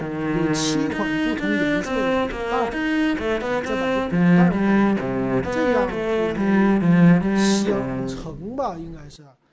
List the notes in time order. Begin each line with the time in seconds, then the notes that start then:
0.00 D#3
0.92 D#4
1.38 D4
1.84 C4
2.30 A#3
2.72 D#4
3.18 A3
3.40 B3
3.64 C4
4.11 F3
4.51 G3
5.00 C3
5.43 B3
5.90 A3
6.36 G3
6.81 F3
7.21 G3
7.70 C3